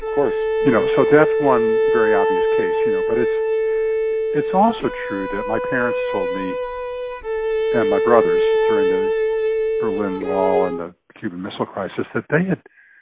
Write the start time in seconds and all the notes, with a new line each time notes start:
0.00 A4
4.82 B4
7.22 A4
10.22 G#4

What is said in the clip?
Of course. You know, so that's one very obvious case, you know, but it's it's also true that my parents told me and my brothers during the Berlin Wall and the Cuban Missile Crisis that they had